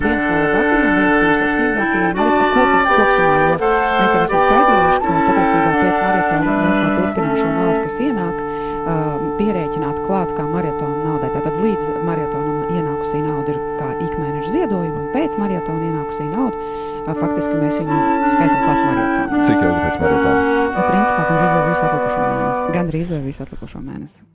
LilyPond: <<
  \new Staff \with { instrumentName = "flute" } { \time 4/4 \tempo 4 = 84 fis''2~ fis''8 g''8 a''4 | g''4 fis''4 g''4 a''8 g''8 | fis''4 e''2 fis''4~ | fis''1~ |
fis''1~ | fis''1~ | fis''4 a''4. g''8 fis''4~ | fis''4 d''2. | }
  \new Staff \with { instrumentName = "oboe" } { \time 4/4 a'2. d''4~ | d''4 c''4 d''4 a'4~ | a'4 b'4 a'2~ | a'1~ |
a'1~ | a'1~ | a'1 | fis'1 | }
  \new Staff \with { instrumentName = "clarinet" } { \time 4/4 d'2~ d'8 e'8 fis'4 | g'4 a'4 g'8 fis'8 e'4 | d'2 cis'4 d'4~ | d'1~ |
d'1~ | d'1~ | d'4 e'8 d'8 e'4 d'4 | cis'4 b2. | }
  \new Staff \with { instrumentName = "bassoon" } { \time 4/4 d2. d'8 cis'8 | b4 a4 b4 cis'4 | d'4 g4 a4 d4~ | d1~ |
d1~ | d1 | d'4 cis'2 d'4 | ais4 b2. | }
>>